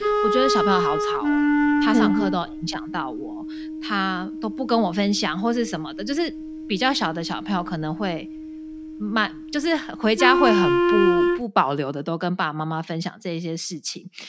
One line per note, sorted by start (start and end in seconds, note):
0.01 1.21 G#4
1.21 2.39 D4
2.39 10.17 D#4
10.17 11.37 F4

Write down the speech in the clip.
：“我觉得小朋友好吵哦，他上课都影响到我，他都不跟我分享或是什么的。”就是比较小的小朋友可能会慢，就是回家会很不不保留的都跟爸爸妈妈分享这些事情。